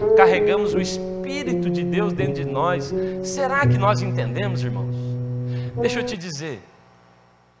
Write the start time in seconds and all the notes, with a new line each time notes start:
0.00 A3
0.34 G#3
0.73 F#3
1.45 F3
2.18 C#3
2.89 F#3
3.62 B2
5.77 B3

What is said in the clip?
Carregamos o Espírito de Deus dentro de nós. Será que nós entendemos, irmãos? Deixa eu te dizer.